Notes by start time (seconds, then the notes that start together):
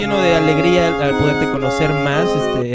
0.00 C#3 C#4 G#4 F5
0.54 C#4
1.04 C4 D#4 F#5
1.58 C#4 F5
2.10 G#3 C4 D#5
2.37 F#4